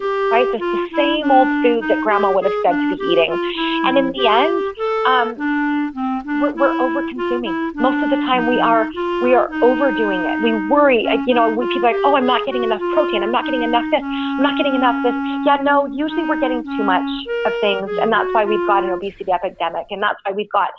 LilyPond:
\new Staff \with { instrumentName = "clarinet" } { \time 4/4 \tempo 4 = 101 g'4 f'8 e'8 d'4 dis'8 g'8 | gis'8 d'8 g'8 f'8 e'4 g'4 | a'4 d'4 c'8 d'8 e'4 | f'8 e'8 d'4 dis'4 f'4 |
dis'2~ dis'8 cis'8 dis'8 f'8 | g'8 gis'8 fis'8 f'4 dis'4 cis'8~ | cis'2. dis'4 | cis'4 ais'4 gis'8 fis'8 f'4 | }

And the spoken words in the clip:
right? Just the same old food that grandma would have said to be eating. And in mm-hmm. the end, um, we're, we're over consuming. Most of the time we mm-hmm. are, we are overdoing it. We worry, you know, we, people are like, oh, I'm not getting enough protein. I'm not getting enough this. I'm not getting enough this. Yeah, no, usually we're getting too much of things. And mm-hmm. that's why we've got an obesity epidemic. And that's why we've got